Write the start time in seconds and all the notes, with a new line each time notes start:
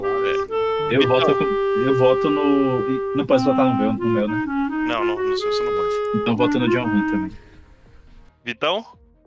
0.00 G4
0.48 A4
0.95 G4
3.27 C4
3.97 F4
4.24 D#4
4.46 C#4
4.68 D#4
4.98 F4
5.15 F#4
5.38 G#4
6.35 D4
6.57 D#4
6.66 F4
6.80 D#4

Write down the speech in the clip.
lado. É. Assim, ó. Eu Então. voto, eu voto no. Não posso votar no meu, no meu, né? Não, não, no seu, você não pode. Então eu voto no John Hunt também. Vitão,